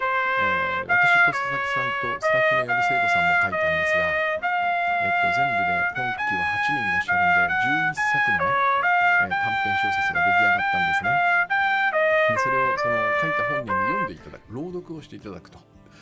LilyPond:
\new Staff \with { instrumentName = "trumpet" } { \time 4/4 \tempo 4 = 136 c''2 f''4 cis''4~ | cis''4 dis''4 f''2 | dis''2 f''2~ | f''4. fis''8 gis''2 |
f''4 fis''4 gis''4 cis''4 | f''4 g''2 f''4 | g''4 f''4 g''4 dis''4 | c''4 d''2 c''4 | }